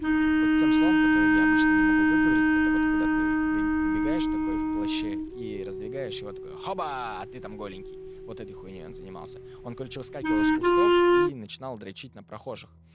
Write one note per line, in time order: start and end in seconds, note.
0.00 5.27 D#4
5.27 10.21 F#4
10.21 10.57 D#4
10.61 11.29 F4